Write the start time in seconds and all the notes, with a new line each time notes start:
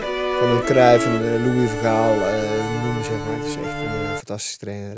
0.00 B3 F#4 B4 D5
0.61 C#4 E4 A4 E5
1.20 D4 F#5
2.41 D3
3.63 F5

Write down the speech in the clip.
van een Cruijff, een eh, Louis Vergaal eh, noemen, zeg maar. Het is echt een eh, fantastische trainer.